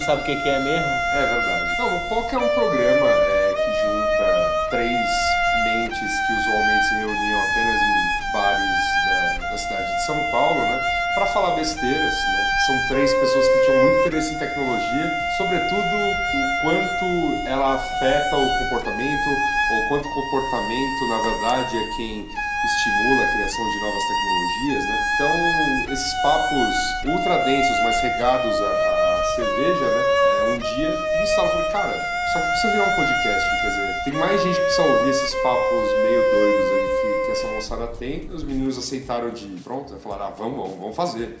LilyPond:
\new Staff \with { instrumentName = "violin" } { \time 4/4 \tempo 4 = 51 f''2 d''4 dis''4 | f''4 g''4 gis''4 g''4 | f''2 g''4 c''4 | f''2. fis''4 |
gis''4 ais''2 gis''4 | ais''4 gis''4 fis''4 f''4 | dis''4 cis''4 dis''4 f''4~ | f''4 cis''4 c''2 | }